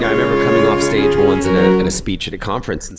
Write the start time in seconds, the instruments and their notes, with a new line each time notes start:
0.00 cello C#3, viola G#3, violin F4 C#5
0.95 viola C#4, violin G#4
1.42 cello F#3, violin F#4 A#4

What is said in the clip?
know, I remember coming off stage once at a, at a speech at a conference and